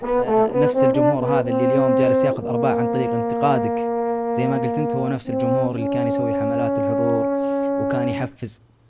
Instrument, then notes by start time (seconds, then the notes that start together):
horn
0.02 B3
0.25 A3
0.49 B3
0.73 C4
0.93 D4
1.19 B3
1.42 C4
2.38 A#3
5.25 C4
5.70 C#4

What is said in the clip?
آه، نفس الجمهور هذا اللي اليوم جالس ياخذ أرباح عن طريق انتقادك. زي ما قلت أنت هو نفس الجمهور اللي كان يسوي حملات الحضور وكان يحفز